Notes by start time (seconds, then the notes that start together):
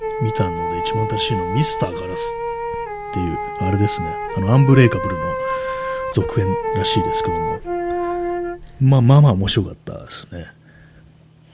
0.00 A4
1.90 A#4
2.86 G#4
4.28 A#4
4.71 C5
6.19 A#4
6.62 A4
7.64 F4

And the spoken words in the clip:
見たので一番新しいのミスターガラスっていうあれですねあのアンブレイカブルの続編らしいですけども。まあまあまあ面白かったですね。